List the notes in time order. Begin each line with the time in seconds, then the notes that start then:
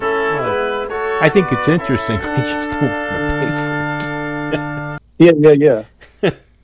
0.00 A3 C#4 E4 A4
0.43 G#3 B3 B4
0.89 A3 F#4 A4 C#5
1.33 B3 B4 D5
1.76 C#4 E4 A4 E5
2.21 D4 F#5
2.68 F5
3.13 D3